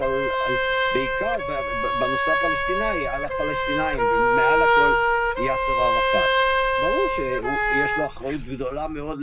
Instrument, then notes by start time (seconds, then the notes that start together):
oboe
0.00 C5
1.37 C#5
3.29 C5
3.97 A#4
5.35 C5
7.42 G#4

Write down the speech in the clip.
על, על בעיקר בנושא הפלסטיני, על הפלסטינאים, ומעל הכל יאסר ערפאת. ברור שיש לו אחריות גדולה מאוד